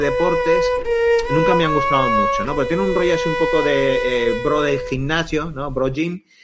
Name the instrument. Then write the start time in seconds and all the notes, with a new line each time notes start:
viola
0.00 B4
0.84 A#4
1.25 B4
1.62 C#5
2.47 B4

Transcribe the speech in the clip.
deportes, nunca me han gustado mucho, ¿no? Porque tiene un rollo así un poco de eh, bro del gimnasio, ¿no? Bro gym,